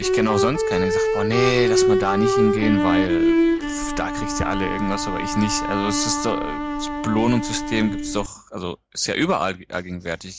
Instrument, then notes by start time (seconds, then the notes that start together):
viola
0.01 F#4
0.26 G4
0.54 A4
1.31 G4
1.53 F#4
2.06 G4
2.60 D4
3.08 E4
3.61 D4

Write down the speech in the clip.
ich kenne auch sonst keinen, der gesagt, boah nee, lass mal da nicht hingehen, weil da kriegt ihr alle irgendwas, aber ich nicht. Also es ist doch, das Belohnungssystem gibt's doch, also ist ja überall gegenwärtig.